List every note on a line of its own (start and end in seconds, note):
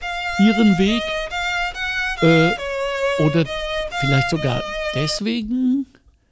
0.01 0.86 F5
0.86 1.29 D#5
1.30 1.73 F5
1.74 2.16 F#5
2.16 2.57 F5
2.57 3.44 C#5
3.45 3.88 D#5
3.91 4.34 F5
4.35 5.19 D#5